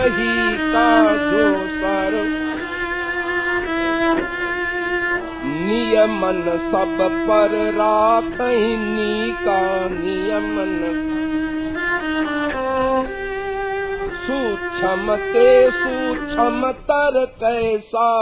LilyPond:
\new Staff \with { instrumentName = "cello" } { \time 4/4 \tempo 4 = 115 f'4 dis'4 d'4 dis'4~ | dis'4 f'2 e'4 | f'2 e'2~ | e'1 |
f'2. dis'4~ | dis'2~ dis'8 f'8 dis'8 d'8 | c'4 g'2 f'4~ | f'4 g'4 f'8 dis'8 d'4 | }